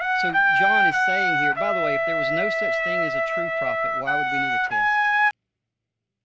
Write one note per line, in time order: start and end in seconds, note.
0.00 0.31 F#5
0.33 0.92 G5
0.92 1.55 F#5
1.56 4.06 E5
4.06 4.68 F#5
4.70 5.31 G#5